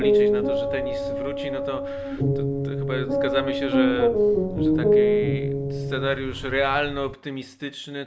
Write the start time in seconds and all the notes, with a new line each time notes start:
0.00 G#3
0.42 C#4
2.20 C#3
3.08 C#4
3.71 C4
3.98 A#3
4.13 G#3
4.34 F#3
4.56 D#3
4.82 G#3
5.22 C#3